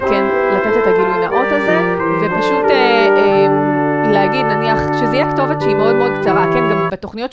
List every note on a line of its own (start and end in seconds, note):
0.00 0.32 C4
0.00 0.98 E4
0.00 0.66 G4
0.00 1.30 C5
0.32 0.65 B3
0.66 1.29 A3
0.66 1.28 A4
0.98 1.30 F4
1.28 1.62 G3
1.28 2.29 G4
1.28 2.27 A#4
1.28 1.96 D5
1.66 1.98 F3
1.98 2.28 E3
1.98 2.63 C5
2.28 2.61 F#3
2.28 6.24 D4
2.28 2.95 A4
2.62 3.27 G3
2.62 3.29 A#4
2.95 3.61 G4
3.27 5.58 D3
3.27 5.59 A4
3.61 5.59 F#4
5.59 6.22 G3
5.59 6.90 G4
5.59 6.25 B4
6.22 6.88 E3
6.22 6.90 E4
6.22 6.90 C#5